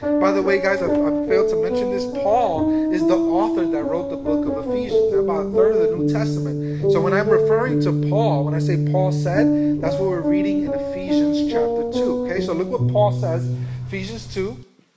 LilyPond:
\new Staff \with { instrumentName = "tuba" } { \time 4/4 \tempo 4 = 141 d'4 cis'4 d'4 a4 | b4 cis'4 dis'4 e'4~ | e'4 cis'4 d'8 cis'8 b8 a8 | g4 a4 d2 |
g4 a4 d2~ | d2 d'4 cis'4 | d'4 cis'4 d'4 ais4 | b4 fis4 b,2 | }